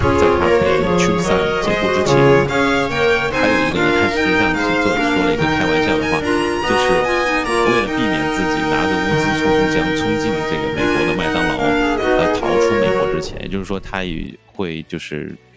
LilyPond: <<
  \new Staff \with { instrumentName = "violin" } { \time 4/4 \tempo 4 = 145 cis''2. dis''4~ | dis''4 cis''4 f''4 g''4 | gis''4 f''4 g''4 f''4~ | f''4 g''4. gis''8 ais''4~ |
ais''4 gis''4 ais''8 gis''8 g''4~ | g''1~ | g''2 gis''4 fis''4 | f''4 dis''4 cis''2 | }
  \new Staff \with { instrumentName = "viola" } { \time 4/4 gis'4 ais'8 c''8 cis''2 | c''4 gis'4 cis''2 | c''4 ais'2 c''4 | ais'1 |
dis''2 d''4 ais'4~ | ais'1~ | ais'1~ | ais'8 gis'8 fis'8 gis'8 ais'2 | }
  \new Staff \with { instrumentName = "clarinet" } { \time 4/4 f'4. fis'8 gis'4 ais'4 | gis'8 fis'8 f'4 gis'4 ais'4 | dis'4 f'4 dis'2 | d'4 dis'2 f'4 |
fis'4 f'8 dis'8 f'4 dis'4~ | dis'1~ | dis'2 f'4 dis'4 | d'4 dis'4 f'4 fis'4 | }
  \new Staff \with { instrumentName = "double bass" } { \time 4/4 cis'8 c'8 ais4 f4 fis4 | gis4 cis4 cis'4 ais4 | c'4 d'4 dis'4 gis4 | ais4 dis4 dis'4 d'4 |
b2 ais4 dis'4~ | dis'2 dis2~ | dis4 dis'4 d'4 dis'4 | ais4 b4 ais4 fis4 | }
>>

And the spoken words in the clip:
在他被 Chusan 解雇之前，还有一个呢，他实际上是做说了一个开玩笑的话，就是为了避免自己拿着乌兹冲锋枪冲进这个美国的麦当劳，呃，逃出美国之前，也就是说，他也会就是